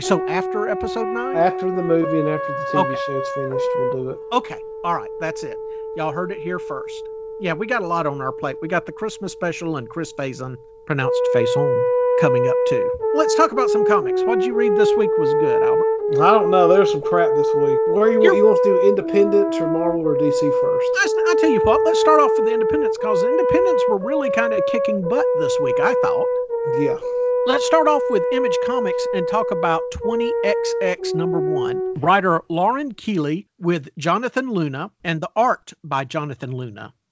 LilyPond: \new Staff \with { instrumentName = "horn" } { \time 4/4 \tempo 4 = 60 fis'2 cis''4. b'8 | a'1~ | a'2. b'4~ | b'4 a'8 gis'8 fis'8 gis'8 a'4 |
gis'4 a'4 b'4 e'4 | b'4 a'2 b'4 | cis''4 b'4. ais'8 b'4~ | b'2 ais'4 fis'4 | }